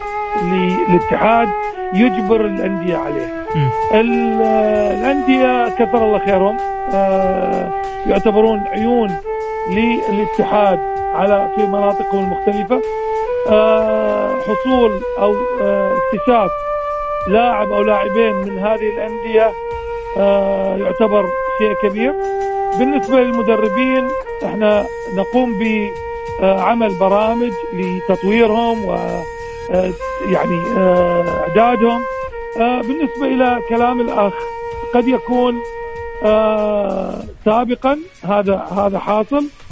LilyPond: \new Staff \with { instrumentName = "flute" } { \time 4/4 \tempo 4 = 52 gis'8 a'8 gis'8 fis'8 e'4 a'8 g'8 | fis'4 g'2. | a'4 g'2 a'8 b'8 | c''4 b'8 c''8 d''4 c''4 |
ais'2 c''4 g'4 | c''4 ais'2.~ | ais'2 c''2 | ais'1 | }